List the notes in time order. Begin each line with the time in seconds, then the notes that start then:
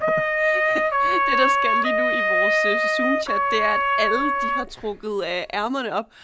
0.00 D#5
0.91 C#5
1.84 D#5
3.27 C#5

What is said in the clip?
det, der skal lige nu i vores øh, Zoom-chat, det er, at alle de har trukket øh, ærmerne op